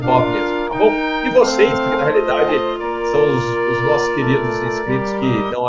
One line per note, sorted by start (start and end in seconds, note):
0.00 0.69 D4
0.00 0.71 F4
0.00 1.41 A#4
0.00 0.70 F5
0.71 1.38 D#4
0.71 1.41 D#4
0.71 1.40 G5
1.38 2.79 A3
1.38 2.07 C4
1.38 2.78 C5
1.38 2.10 F5
2.12 4.85 F4
2.12 2.79 D#5
2.78 4.18 A#3
2.78 5.53 A#4
2.78 5.20 D5
4.18 4.85 A3
4.85 5.54 G3
4.85 5.54 G4
5.21 5.54 D#5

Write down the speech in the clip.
Bob mesmo, tá bom? E vocês, que na realidade são os, os nossos queridos inscritos que dão